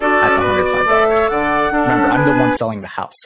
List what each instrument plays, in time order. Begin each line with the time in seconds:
0.00 bassoon D4, clarinet F#4, oboe A4, flute D5
0.23 bassoon C#4
0.40 bassoon B3, oboe B4
0.64 oboe D5
0.85 bassoon A3, clarinet A4, flute E5
1.09 oboe C#5
1.28 bassoon D3, oboe D5, flute F#5
1.71 bassoon D4, clarinet D4, oboe A4
1.94 bassoon C#4
2.14 bassoon B3, oboe B4, flute G#5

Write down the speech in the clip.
at the $105. Remember, I'm the one selling the house.